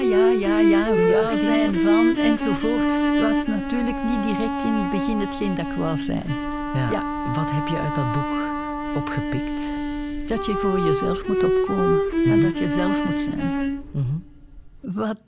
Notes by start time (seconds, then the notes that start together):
0.00 F#4
0.44 E4
0.85 A4
1.29 D4
1.74 E4
2.15 D4
2.38 C#4
2.60 D4
3.45 C#4
6.27 D4
10.34 G4
11.24 F#4
11.66 G4
12.12 E4
12.53 D4
13.37 C#4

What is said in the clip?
ja, ja, ja. Een vrouw zijn van enzovoort. Het was natuurlijk niet direct in het begin hetgeen dat ik wou zijn. Ja. ja. Wat heb je uit dat boek opgepikt? Dat je voor jezelf moet opkomen. En mhm. dat je zelf moet zijn. Mm Wat